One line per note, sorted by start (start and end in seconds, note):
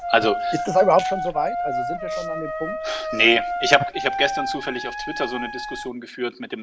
0.00 0.65 F5
0.65 1.30 F#5
1.33 1.97 F5
1.97 3.24 D#5
3.24 3.90 F5
3.93 4.56 G5
4.56 5.87 G#5